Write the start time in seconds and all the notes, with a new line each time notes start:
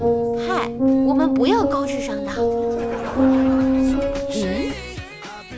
0.00 A#3
0.79 C4
1.60 C#4
2.36 A#3
3.15 C4
3.94 C#4